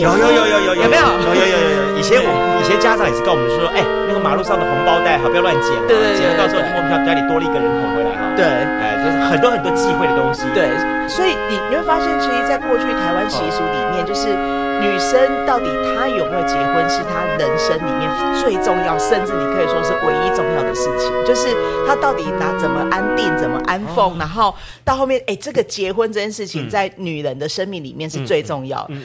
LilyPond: <<
  \new Staff \with { instrumentName = "flute" } { \time 4/4 \tempo 4 = 81 ais'8 c''8 d''4 dis''4 f''8 dis''8 | d''4 dis''4 f''4 cis''4 | dis''4 f''4 fis''2 | f''4 fis''4 gis''2 |
f''4 gis''4 fis''4 f''4~ | f''4 dis''4 f''4 dis''4 | gis''4 fis''4 e''4 fis''8 e''8 | dis''4 cis''2 b'4 | }
  \new Staff \with { instrumentName = "oboe" } { \time 4/4 f'4 ais'2 c''4 | ais'2 c''4 ais'4 | gis'2 ais'4 gis'4~ | gis'4 ais'4 gis'4 c''4 |
cis''4 dis''4 c''4 cis''4~ | cis''4 dis''4 cis''4 c''8 cis''8 | dis''4 cis''8 c''8 cis''2 | b'2 ais'4 fis'4 | }
  \new Staff \with { instrumentName = "clarinet" } { \time 4/4 d'8 dis'8 f'4 g'4 f'4~ | f'4 g'4 f'2 | dis'4 cis'2 dis'4 | cis'2 dis'4 gis'4~ |
gis'4 dis'4 gis'2~ | gis'1 | dis'8 f'8 fis'8 gis'4. fis'4~ | fis'4 gis'4 fis'8 e'8 dis'4 | }
  \new Staff \with { instrumentName = "bassoon" } { \time 4/4 ais,4 ais8 a8 g4 a4 | ais4 a8 g8 a4 ais4 | c'4 cis'4 ais4 c'4 | cis'4 ais4 c'4 gis4 |
cis'4 c'4 gis4 cis'4~ | cis'4 c'4 cis'4 gis8 ais8 | c'8 cis'8 dis'4 cis'8 b8 ais4 | b4 e4 fis4 b,4 | }
>>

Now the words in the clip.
有有有有有有没有？有有有有有。以前我以前家长也是跟我们说，哎，那个马路上的红包袋哈，不要乱捡了，捡了到时候就莫名其妙家里多了一个人口回来哈。对，哎，就是很多很多忌讳的东西。对，所以你你会发现，其实，在过去台湾习俗里。里面就是女生到底她有没有结婚，是她人生里面最重要，甚至你可以说是唯一重要的事情。就是她到底拿怎么安定，怎么安奉，然后到后面，哎，这个结婚这件事情在女人的生命里面是最重要。